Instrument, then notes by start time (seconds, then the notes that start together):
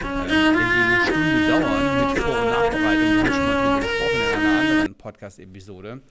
cello
0.02 C#4
0.29 D#4
0.54 F4
1.10 D#4
1.62 C#4
2.18 A#3
2.72 D#4
3.28 C#4
3.82 A#4
4.34 D#4